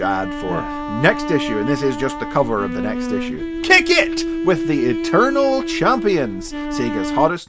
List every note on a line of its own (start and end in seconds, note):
0.00 2.57 D4
2.57 3.36 B3
3.38 6.51 E4
6.51 7.30 D4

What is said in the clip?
ad for Yeah. next issue, and this is just the cover of the next issue. Kick it with the Eternal Champions. Sega's hottest